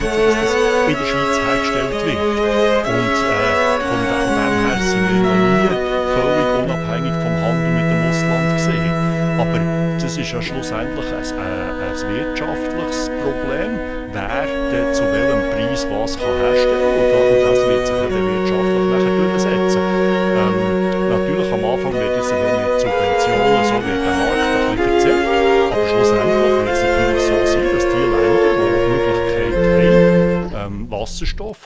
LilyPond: <<
  \new Staff \with { instrumentName = "violin" } { \time 4/4 \tempo 4 = 63 fis''4 e''4 dis''4 e''4 | fis''4. e''8 dis''4 e''4~ | e''2. fis''4~ | fis''1~ |
fis''4 dis''2 cis''4~ | cis''2. dis''4 | f''4 fis''4 f''4 dis''4 | f''8 dis''8 cis''2 c''4 | }
  \new Staff \with { instrumentName = "violin" } { \time 4/4 cis''2~ cis''8 c''8 cis''4~ | cis''4 ais'4 b'2~ | b'1~ | b'2. cis''4~ |
cis''4 b'2 ais'4~ | ais'2. b'4~ | b'4 ais'4 gis'8 ais'8 c''4~ | c''4. a'8 ais'4 a'4 | }
  \new Staff \with { instrumentName = "viola" } { \time 4/4 a'4 gis'2. | cis'4 fis'2 gis'4~ | gis'2. dis'4~ | dis'2. cis'4~ |
cis'4 fis'2.~ | fis'1 | gis'4 cis'8 dis'8 f'8 g'8 gis'8 fis'8 | f'1 | }
  \new Staff \with { instrumentName = "cello" } { \time 4/4 a8 b8 cis'4 gis4 cis'8 b8 | ais8 gis8 fis4 b4 e4~ | e2. b4~ | b2. ais4~ |
ais4 b4 b,4 fis4~ | fis2. b4 | ais8 gis8 ais8 c'8 cis'4 gis4 | a4 ais4 ais,4 f4 | }
>>